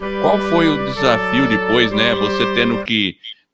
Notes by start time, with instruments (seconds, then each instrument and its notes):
0.00 bassoon G3, clarinet G4, oboe B4, flute D5
0.94 bassoon F#3, clarinet A4, oboe A4
1.90 bassoon G3, clarinet G4, oboe C5